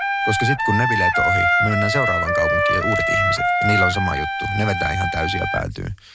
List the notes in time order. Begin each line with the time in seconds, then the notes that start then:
0.00 G5
0.58 A5
1.13 F5
1.69 E5
2.26 D5
2.80 E5
3.37 F5
3.94 G5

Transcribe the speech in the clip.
Koska sitten kun ne bileet on ohi, me mennään seuraavaan kaupunkiin ja uudet ihmiset. Ja niillä on sama juttu. Ne vetää ihan täysiä päätyy.